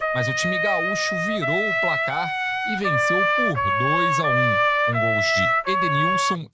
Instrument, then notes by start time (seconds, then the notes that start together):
trumpet
0.00 D#5
1.41 E5
2.10 F#5
2.83 D5
3.55 C#5
4.22 D5
4.93 E5
5.64 C#5